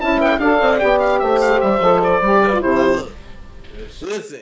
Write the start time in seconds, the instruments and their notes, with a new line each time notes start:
0.00 bassoon C#4, saxophone E4, horn E5, oboe A5
0.20 oboe G5
0.39 bassoon D4, saxophone A4, horn D5, oboe F5
0.61 bassoon C4
0.77 bassoon B3, saxophone G4, oboe G5
0.99 oboe F5
1.19 bassoon A3, horn C5, oboe E5
1.41 oboe F5
1.60 bassoon G3, oboe E5
1.80 bassoon F3, saxophone A4
2.03 oboe D5
2.21 bassoon G3, saxophone G4
2.44 horn B4
2.52 saxophone F4
2.60 bassoon C3, saxophone E4, horn G4, oboe C5